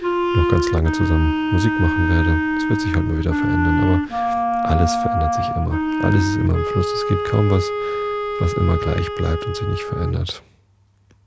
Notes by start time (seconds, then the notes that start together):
0.00 F4
0.81 D#4
3.27 D4
4.09 A#3
5.67 D#4
6.50 G#4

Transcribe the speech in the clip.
noch ganz lange zusammen Musik machen werde. Es wird sich halt mal wieder verändern, aber alles verändert sich immer. Alles ist immer im Fluss. Es gibt kaum was, was immer gleich bleibt und sich nicht verändert.